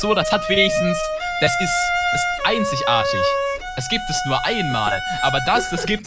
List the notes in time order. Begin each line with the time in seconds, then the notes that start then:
0.00 D#5
1.19 F5
2.38 C#5
3.60 F#5